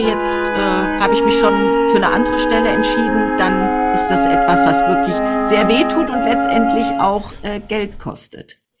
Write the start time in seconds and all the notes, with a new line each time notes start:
0.00 G#3 F4 B4 G#5
0.51 D#4
1.00 A#3 C#4 A#4 A#5
2.02 B3 D#4 G#4 G#5
3.04 C4
3.57 F#5
4.07 C#4 F5
5.07 G#3 C4 D#5
6.08 C#3 C#4 F5